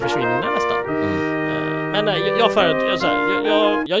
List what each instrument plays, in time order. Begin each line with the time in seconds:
0.00 tuba A#3, trombone D4, horn F4, trumpet A#4
0.21 trombone D#4, trumpet C5
0.41 trombone F4, horn A#4, trumpet D5
0.84 tuba D#3, trombone G4, trumpet D#5
2.12 tuba G3, horn B4, trumpet D5
2.57 tuba C4, horn C5, trumpet D#5
2.99 tuba D4, trombone F4, horn A#4, trumpet F5
3.43 tuba D#4, trombone D#4, trumpet G5
3.62 trombone F4, trumpet G#5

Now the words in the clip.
försvinner nästan. Mm. Eh, Men nej, jag, jag, föredrar- jag, så här, jag, jag, jag